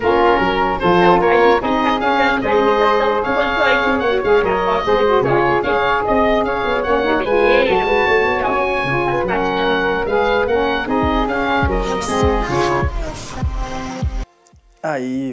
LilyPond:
<<
  \new Staff \with { instrumentName = "oboe" } { \time 4/4 \tempo 4 = 149 ais'2 c''4 cis''4 | dis''4 f''4 dis''2 | f''2 fis''8 f''8 dis''4~ | dis''4 cis''4 f''4 dis''4 |
f''4 fis''4 gis''4 a''4~ | a''4 gis''2 fis''4~ | fis''4 f''4 fis''4 dis''4 | f''4 dis''2 cis''4 | }
  \new Staff \with { instrumentName = "flute" } { \time 4/4 f'4 ais'4 a'4 ais'4 | gis'2 c''2 | cis''1 | c''4 gis'4 cis''4 dis''4 |
cis''2 b'4 a'8 b'8 | cis''2~ cis''8 b'8 ais'4~ | ais'4 b'4 ais'4 gis'4~ | gis'4 ais'4 gis'2 | }
  \new Staff \with { instrumentName = "saxophone" } { \time 4/4 cis'2 f'2 | dis'4 cis'4 gis'2~ | gis'2 fis'8 gis'8 ais'4 | gis'8 fis'8 f'4 gis'2~ |
gis'4 cis'8 dis'8 f'4 fis'4~ | fis'2 f'4 cis'4~ | cis'4 gis'4 cis'4 dis'4 | cis'4. c'16 ais16 c'4 f'4 | }
  \new Staff \with { instrumentName = "tuba" } { \time 4/4 ais4 fis4 f4 ais4 | c'4 cis'4 gis2 | cis'4. c'8 ais8 gis8 fis4 | gis4 cis4 cis'4 c'4 |
cis'8 b8 ais4 gis4 fis8 gis8 | a8 b8 cis'4 cis4 fis4~ | fis4 gis4 ais4 c'4 | cis'4 fis4 gis4 cis4 | }
>>